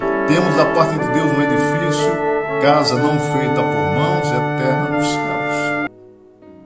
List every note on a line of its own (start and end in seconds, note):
0.00 0.98 G3
0.00 0.96 C#4
0.00 0.96 E4
0.00 0.97 A4
0.97 1.47 F#3
0.97 2.44 D4
0.97 5.87 A4
0.97 1.96 D5
1.49 1.98 D3
1.98 2.94 A3
1.98 2.95 E5
2.47 2.92 C#4
2.92 4.90 D3
2.92 5.87 D4
2.92 4.92 F#5
4.90 5.87 D4
4.90 5.87 F5